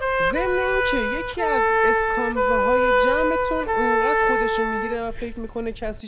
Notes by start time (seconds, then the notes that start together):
0.00 C5
0.33 B4
1.38 A4
2.35 B4
3.66 A4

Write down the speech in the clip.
ضمن این که یکی از Scums های جمعتون اونقدر خودشو می‌گیره و فکر می‌کنه کسی